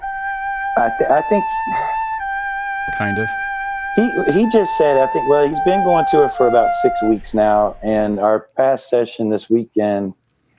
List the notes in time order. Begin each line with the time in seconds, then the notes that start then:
0.00 G5
1.10 A5
2.19 G5
4.41 A5
5.51 G5
6.33 F5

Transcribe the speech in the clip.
I th- I think kind of. He he just said I think well he's been going to it for about six weeks now, and our past session this weekend,